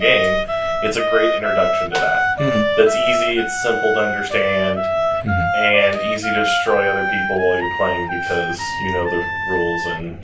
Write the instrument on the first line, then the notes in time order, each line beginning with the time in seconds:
clarinet
0.00 D#5
0.47 E5
0.97 D#5
1.42 E5
1.90 F#5
2.37 D5
2.84 E5
3.35 F#5
4.30 D5
4.75 E5
5.26 F5
5.73 D5
5.94 D#5
6.21 F5
6.65 G5
7.37 G#5
7.60 A#5
8.08 G5
8.57 A#5
9.04 A5